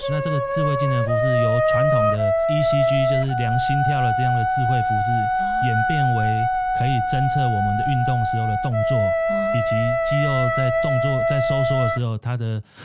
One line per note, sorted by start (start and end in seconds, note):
0.00 1.07 C#5
1.07 2.16 D#5
2.16 3.25 E5
3.27 8.71 F#5
8.71 11.99 E5